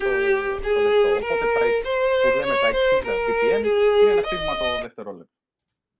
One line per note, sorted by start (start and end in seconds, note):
0.00 0.59 G4
0.63 1.21 G#4
1.21 1.82 A#4
1.84 2.42 C5
2.42 2.71 C#5
2.71 3.02 C5
3.04 3.63 A#4
3.63 4.23 G#4
4.23 4.84 D#5